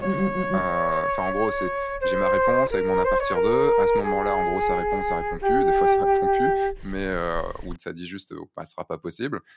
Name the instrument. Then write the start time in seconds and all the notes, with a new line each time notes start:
flute
0.00 C#5
2.01 C5
2.71 A#4
3.04 C5
3.19 C#5
3.34 A#4
4.02 G#4
5.41 G4